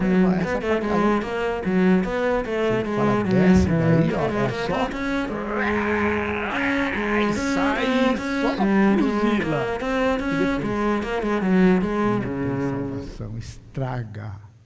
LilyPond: \new Staff \with { instrumentName = "cello" } { \time 4/4 \tempo 4 = 147 fis4 b8 a8 gis4 ais4 | fis4 b4 a4 gis4 | fis4 e4 ais16 a16 gis8 ais8 c'8 | cis'4 gis2. |
cis'4 gis4 cis'4 c'4 | cis'4 g4 gis4 ais4 | c'4 cis'4 gis4 ais8 gis8 | fis4 gis4 cis2 | }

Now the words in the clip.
levar essa para casa, não. Se ele fala, desce daí, ó, era só. E sai, só fuzila. E depois, não tem salvação, estraga